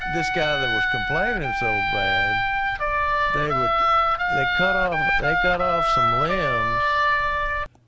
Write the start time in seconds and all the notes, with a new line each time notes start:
0.00 F#5
1.42 G5
2.79 D5
3.49 E5
4.18 F5
4.91 G5
5.22 F5
5.58 E5
6.28 D5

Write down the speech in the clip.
this guy that was complaining so bad, they would. They cut off. They cut off some limbs,